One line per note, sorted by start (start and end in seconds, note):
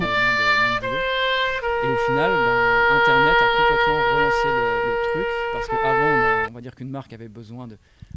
0.00 0.81 D5
0.81 1.62 C5
1.62 5.67 A#4
5.68 6.48 A4